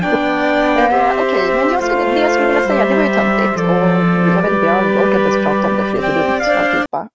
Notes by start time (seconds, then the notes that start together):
0.00 B3 D4 D5 G5
0.89 C4 G4 C5 E5
1.79 A3 F4 F5
2.64 G3 G4 E5
3.55 F3 A4 D5
4.41 G3 G4 B4
5.96 C4 D5 G5
6.39 D4 F5
6.46 C5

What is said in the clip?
Eh, Okej, men jag skulle, det jag skulle vilja säga, det var ju töntigt och jag vet inte, jag orkar inte ens prata om det för det är för dumt alltihopa.